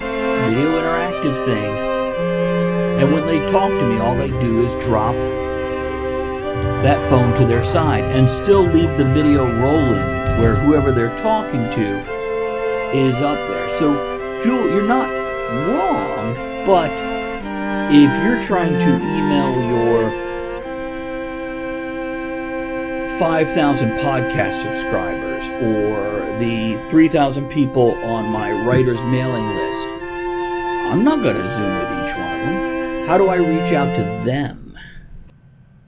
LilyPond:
<<
  \new Staff \with { instrumentName = "violin" } { \time 4/4 \tempo 4 = 56 f''4 dis''4 d''2 | c''2 d''4 dis''4 | e''2~ e''8. f''16 g''16 f''8.~ | f''4~ f''16 e''2 f''8.~ |
f''16 g''4 a''2 g''8.~ | g''1~ | g''2 a''4 ais''4 | a''4 g''2 f''4 | }
  \new Staff \with { instrumentName = "violin" } { \time 4/4 c''8 d''4 c''4. b'4 | g'1~ | g'2.~ g'16 c''8.~ | c''16 d''4 c''2~ c''8.~ |
c''16 ais'4 a'8 ais'8 c''4.~ c''16~ | c''1~ | c''1~ | c''4 d''4 c''2 | }
  \new Staff \with { instrumentName = "viola" } { \time 4/4 c'8 g'4. gis'4 g'8. f'16 | dis'2 d'4 c'4~ | c'2~ c'16 d'4 a'8.~ | a'16 g'2. c'8.~ |
c'16 d'8 e'8 f'2 e'8.~ | e'1~ | e'2 f'4 g'4 | f'4. e'16 d'16 e'4 a'4 | }
  \new Staff \with { instrumentName = "cello" } { \time 4/4 a8 b8 c'4 f4 g4 | c4 c'4 b4 c'4~ | c'2~ c'16 b4 a8.~ | a16 b4 c'4 ais4 a8.~ |
a16 g4 f8 g8 a8 ais8 c'8.~ | c'1~ | c'2 f'4 e'4 | f'4 ais4 c'4 f4 | }
>>